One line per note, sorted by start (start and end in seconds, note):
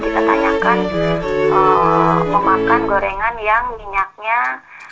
0.00 0.30 A3
0.00 0.60 E4
0.00 0.90 A4
0.00 0.60 C#5
0.30 0.60 C#4
0.61 0.91 F#3
0.61 0.91 D4
0.61 1.21 D5
0.91 1.23 E3
0.91 1.21 E4
0.91 1.20 G#4
1.20 1.79 D3
1.20 1.81 F#4
1.20 2.10 A4
1.20 1.51 C#5
1.51 2.41 B4
1.79 2.39 E3
1.79 2.25 E4
2.10 2.40 G#4
2.25 2.40 D4
2.41 3.03 A2
2.41 3.01 C#4
2.41 3.02 E4
2.41 3.02 A4